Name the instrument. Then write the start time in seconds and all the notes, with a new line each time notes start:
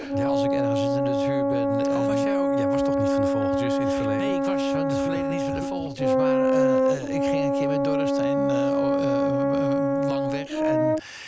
horn
0.00 C#4
5.97 C4
7.00 C#4
10.49 D#4